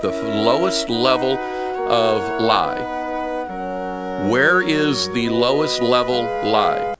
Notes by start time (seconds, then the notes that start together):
0.00 C#4 E4 A#4 E5
0.86 D#4 B4 F#5
1.33 F#4
1.74 A#3 C#5
2.15 E4
2.59 B3 D#4 B4
3.47 F#3 C#4 A#4
4.35 F#4 C#5
5.22 B3 B4 D#5
6.10 G#3 G#4 F5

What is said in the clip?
the f- lowest level of lie. Where is the lowest level lie?